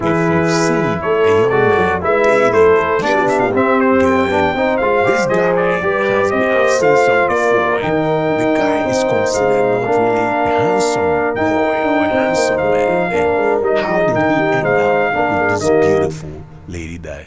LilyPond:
<<
  \new Staff \with { instrumentName = "trumpet" } { \time 4/4 \tempo 4 = 119 b'2 cis''4 d''4 | e''4 c''4 d''8 e''16 f''16 e''8 c''8 | g''4. f''4 dis''8 d''4~ | d''8 dis''4 f''4 d''4 g''8~ |
g''2~ g''8 f''4.~ | f''2~ f''8 g''4.~ | g''4 f''2 dis''4 | g''4 f''2 dis''4 | }
  \new Staff \with { instrumentName = "horn" } { \time 4/4 gis'2 a'2 | b'4 a'4 g'2~ | g'4 c''2~ c''8 b'8~ | b'8 c''2 ais'4.~ |
ais'4. c''2 ais'8~ | ais'1 | c''2 ais'4. gis'8 | ais'8 g'8 c''4 ais'8 gis'8 g'4 | }
  \new Staff \with { instrumentName = "trombone" } { \time 4/4 e'2. fis'4 | e'2 d'4 c'4~ | c'8 d'8 dis'8 f'8 g'8 gis'4 g'8~ | g'4. f'2 dis'8~ |
dis'2.~ dis'8 d'8~ | d'2~ d'8 dis'4.~ | dis'2 d'4 dis'4~ | dis'2 d'4 ais4 | }
  \new Staff \with { instrumentName = "tuba" } { \time 4/4 e2 a4 gis8 fis8 | gis4 a4 b4 c'4~ | c'8 b8 c'8 gis8 g8 f4 g8~ | g8 c'8 ais8 a4 ais4 dis8~ |
dis8 dis'8 d'8 c'8 ais8 gis4 ais8~ | ais2~ ais8 dis'4 d'8 | c'8 ais8 gis8 f8 ais8 gis8 g8 f8 | dis4 gis4 ais4 dis4 | }
>>